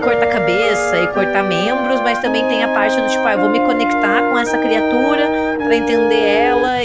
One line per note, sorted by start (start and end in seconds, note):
0.00 1.12 A#3
0.00 0.56 A#4
0.00 2.22 D5
0.00 1.12 F5
0.61 1.13 G#4
1.13 2.24 B3
1.13 1.69 G4
1.13 2.24 G5
1.69 2.23 F4
2.23 3.33 C4
2.23 3.34 D#4
2.23 3.91 C5
2.23 2.80 G#5
2.80 3.36 G5
3.33 4.44 D4
3.33 4.44 F4
3.33 4.46 F5
3.91 6.12 A#4
4.44 5.55 D#4
4.44 5.56 D#4
4.44 5.57 G5
5.56 6.68 A#3
5.56 6.67 D4
5.56 6.68 G#5
6.12 6.68 G#4